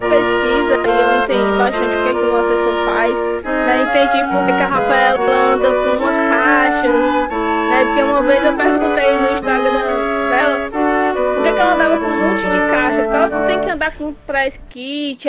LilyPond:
<<
  \new Staff \with { instrumentName = "flute" } { \time 4/4 \tempo 4 = 140 d''4. dis''8 f''4 dis''4~ | dis''4 d''2. | dis''4 f''4 fis''4 f''4 | fis''4 d''4 e''4 fis''4 |
gis''4 a''2 gis''4 | fis''2 gis''4 e''4~ | e''4 fis''4 d''2 | cis''4 d''4 e''4 d''4 | }
  \new Staff \with { instrumentName = "oboe" } { \time 4/4 ais'2 c''4 ais'4 | c''4 ais'2. | gis'2 ais'4 b'4 | cis''4 b'4 a'2 |
b'4 cis''2 b'4 | a'8 b'8 cis''4 dis''4 cis''4~ | cis''4 a'4 b'2 | a'2~ a'8 g'8 fis'4 | }
  \new Staff \with { instrumentName = "clarinet" } { \time 4/4 f'2. g'4 | f'1 | dis'4 cis'2 gis'4 | fis'2 e'4 d'4~ |
d'4 e'2 d'8 e'8 | fis'8 gis'8 a'4 gis'2~ | gis'4 fis'2 e'4~ | e'4 d'4. cis'8 a4 | }
  \new Staff \with { instrumentName = "bassoon" } { \time 4/4 ais,4 ais4 a4 g4 | a4 ais2. | c'4 cis'4 fis4 gis4 | ais4 b4 cis'4 d'4 |
b4 a2 b8 cis'8 | d'4 cis'4 c'4 cis'4~ | cis'4 d'4 b8 a8 gis4 | a8 g8 fis8 d8 a4 d4 | }
>>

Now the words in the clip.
pesquisa e eu entendi bastante o que é que um assessor faz, né? Entendi por que que a Rafaela anda com umas caixas, né? Porque uma vez eu perguntei no Instagram dela por que, que ela andava com um monte de caixa? Porque ela não tem que andar com press kit,